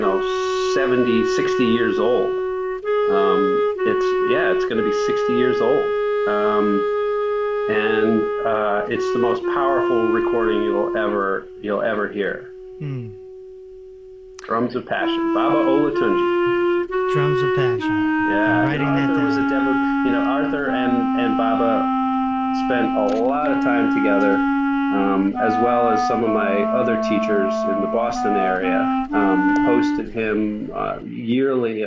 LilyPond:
\new Staff \with { instrumentName = "clarinet" } { \time 4/4 \tempo 4 = 64 fis'2. gis'4 | fis'4 gis'2.~ | gis'4. fis'8 f'2 | fis'1 |
e'4 f'4 fis'4 dis'4 | cis'2 c'2~ | c'4 cis'2 b4 | a2 b8 c'8 d'4 | }